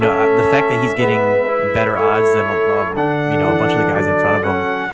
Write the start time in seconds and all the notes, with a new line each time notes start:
0.00 A3 C#4 A4 E5
0.98 G#3 B3 B4
1.47 E4
1.95 A3 A4 C#5
2.94 D3 D4 F#5
3.43 E3
3.93 F#3 D5
4.42 C#4 F#5